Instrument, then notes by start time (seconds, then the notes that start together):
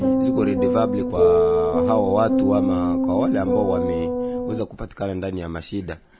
tuba
0.00 C4
0.56 B3
1.16 A3
1.73 B3
2.28 C4
3.46 B3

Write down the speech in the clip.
ziko redevable kwa hawa watu ama kwa wale ambao wameweza kupatikana ndani ya mashida